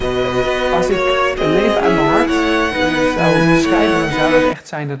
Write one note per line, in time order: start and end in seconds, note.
0.00 0.44 B2
0.00 1.81 F#4
0.00 0.90 B4
0.00 0.90 D#5
0.44 0.89 B3
0.90 1.37 A#3
0.90 1.35 C#5
0.90 1.36 C#5
1.37 1.79 C4
1.37 2.27 G#4
1.37 1.82 D#5
1.79 2.02 C#4
1.79 2.71 E4
1.79 2.26 E5
2.06 2.29 B3
2.26 2.75 A3
2.26 2.72 C#5
2.26 3.17 F#5
2.71 3.17 B3
2.71 3.16 D#4
2.71 3.62 B4
3.17 3.63 E3
3.17 4.07 E4
3.17 3.62 G#5
3.62 4.09 A3
3.62 4.07 C#5
3.62 4.53 F#5
4.07 4.53 B3
4.07 4.53 D#4
4.07 4.53 B4